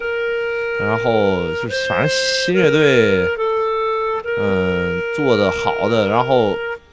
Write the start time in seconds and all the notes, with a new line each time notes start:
0.00 A#4
1.68 C5
2.54 A#4
3.36 A4
4.24 A#4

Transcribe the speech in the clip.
然后就是反正新乐队，嗯，做的好的，然后